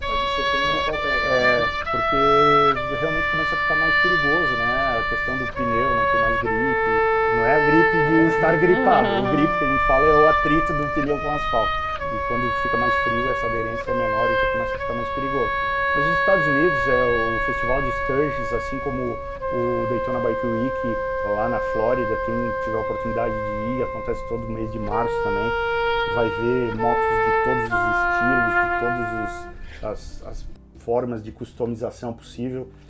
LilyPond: \new Staff \with { instrumentName = "oboe" } { \time 4/4 \tempo 4 = 65 cis''4 d''4 e''4 d''4~ | d''2 cis''4 a'4~ | a'2 d''2 | dis''4 cis''2 c''4 |
cis''1~ | cis''4 c''2.~ | c''2. ais'4~ | ais'4 a'4 f'2 | }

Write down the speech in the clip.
A partir de setembro o pau pega. É, porque realmente começa a ficar mais perigoso, né? A questão do pneu, não tem mais gripe. Não é a gripe de estar gripado, o gripe que a gente fala é o atrito do pneu com o asfalto. E quando fica mais frio, essa aderência é menor, então começa a ficar mais perigoso. Nos Estados Unidos, é o Festival de Sturgis, assim como o Daytona Bike Week lá na Flórida, quem tiver a oportunidade de ir, acontece todo mês de março também, vai ver motos de todos os estilos, de todas as, as formas de customização possível.